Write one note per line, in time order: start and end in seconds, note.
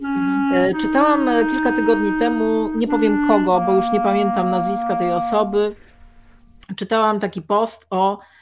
0.00 0.70 C#4
0.70 2.82 D#4
2.85 3.50 D4
3.50 5.62 A#3